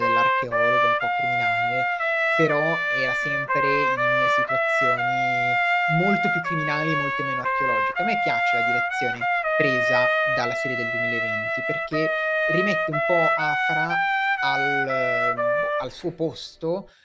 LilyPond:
\new Staff \with { instrumentName = "trumpet" } { \time 4/4 \tempo 4 = 121 c''4 d''4 f''2 | e''4 d''2 c''4 | d''4 e''4 f''2~ | f''4 cis''2 c''4 |
f''2 fis''8 f''8 dis''4~ | dis''4 e''2. | dis''2 e''4 fis''4 | g''4 fis''4 e''4 d''4 | }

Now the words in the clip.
dell'archeologo un po' criminale, però era sempre in situazioni molto più criminali e molto meno archeologiche. A me piace la direzione presa dalla serie del 2020 perché rimette un po' Afra al, boh, al suo posto